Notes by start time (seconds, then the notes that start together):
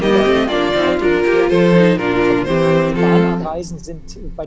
0.00 G3 A#3 G4 D#5
0.23 A3 C4
0.47 A#3 D4 F4 D5
0.73 C4 D#4
1.00 D4 F4 A#4
1.25 A#3 G4
1.49 F3 A4 C5
1.74 D#4
1.96 A#2 D4 F4 A#4
2.44 E3 C4 G4 C5
2.92 F3 F4 A4